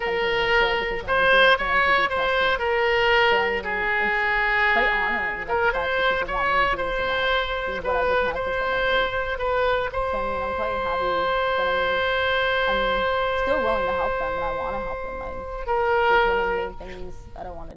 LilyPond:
\new Staff \with { instrumentName = "oboe" } { \time 4/4 \tempo 4 = 115 ais'2 c''4 cis''4 | c''4 ais'2 gis'4~ | gis'2~ gis'8 ais'8 c''4 | cis''4 c''2 b'4 |
c''2 b'4 c''4~ | c''1~ | c''1~ | c''2 ais'2 | }